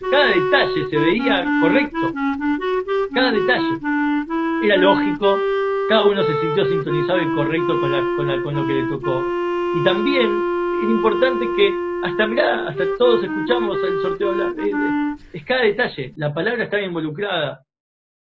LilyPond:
\new Staff \with { instrumentName = "clarinet" } { \time 4/4 \tempo 4 = 127 fis'2 e'8 cis'8 d'4 | e'8 cis'8 d'8 fis'8 g'8 cis'8 fis'8 e'8 | d'4 e'4 d'4 g'4~ | g'4 a'4 g'8 f'8 e'4 |
f'2 e'4 f'4~ | f'1~ | f'2. g'8 f'8 | dis'8 f'8 g'4 f'8. dis'16 d'4 | }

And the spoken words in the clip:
Cada detalle se veía correcto. Cada detalle. Era lógico. Cada uno se sintió sintonizado y correcto con, la, con, la, con lo que le tocó. Y también es importante que hasta, mirá, hasta todos escuchamos el sorteo hablar. Es, es cada detalle. La palabra está involucrada.